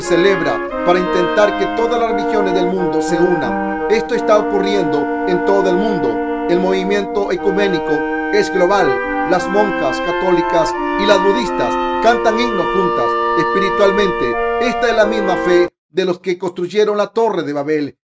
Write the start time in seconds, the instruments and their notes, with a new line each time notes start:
0.00 bassoon C#3, clarinet F4, oboe G#4, flute C#5
0.69 bassoon C4, clarinet D#4, oboe C5, flute D#5
1.04 bassoon A#3
1.37 bassoon G#3, flute F5
2.04 bassoon A#3, clarinet D4, oboe A#4
2.74 bassoon D#3, clarinet D#4, flute G5
3.07 bassoon F3
3.42 bassoon G3
3.77 bassoon D#3
4.09 bassoon A#3, clarinet D4, flute F5
7.34 bassoon D#3, clarinet D#4, flute G5
8.68 bassoon B3, clarinet G4, oboe G4
9.02 clarinet D4
9.36 bassoon C4, clarinet E4, oboe C5
10.08 clarinet F4, bassoon F4, flute A5
10.40 bassoon E4
10.72 bassoon D4, oboe D5, flute A#5
11.42 bassoon C4, oboe D#5, flute A5
12.10 bassoon A#3, oboe D5, flute A#5
14.32 clarinet A#4, flute F5
15.00 clarinet E4, oboe G4, flute C5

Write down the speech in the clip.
celebra para intentar que todas las religiones del mundo se unan. Esto está ocurriendo en todo el mundo. El movimiento ecuménico es global. Las monjas católicas y las budistas cantan himnos juntas espiritualmente. Esta es la misma fe de los que construyeron la torre de Babel.